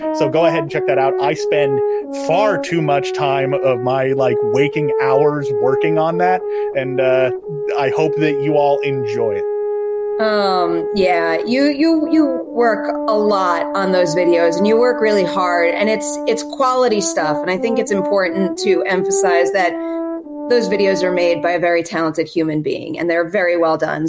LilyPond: \new Staff \with { instrumentName = "horn" } { \time 4/4 \tempo 4 = 89 dis'8 e'8 fis'4 gis'4 cis'4 | fis'2 gis'4 a'4 | gis'4 a'8 gis'8 fis'4 gis'4~ | gis'1~ |
gis'4. e'4 d'4.~ | d'1~ | d'4 e'8 d'8 c'8 d'8 e'8 fis'8 | g'4 e'4 d'2 | }